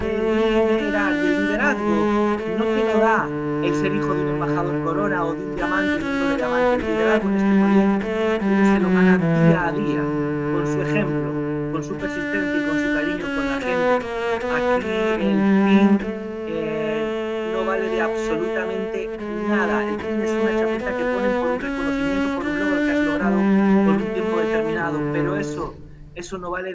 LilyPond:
\new Staff \with { instrumentName = "cello" } { \time 4/4 \tempo 4 = 75 a4 d'4 gis4 a4 | d2. d'8 cis'8 | b8 a8 g4 a8 g8 fis8 e8 | d2. d'4~ |
d'8 cis'8 b8 ais8 b8 a8 g4 | a1 | gis4 a4 b4 cis'4 | d'4 g4 a4 d4 | }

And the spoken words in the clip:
de liderar y el liderazgo no te lo da el ser hijo de un embajador corona o de un diamante de un doble diamante. El liderazgo en este proyecto uno se lo gana día a día, con su ejemplo, con su persistencia y con su cariño con la gente. Aquí el PIN eh, no vale de absolutamente nada. El PIN es una chapita que ponen por un reconocimiento, por un logro que has logrado por un tiempo determinado, pero eso, eso no vale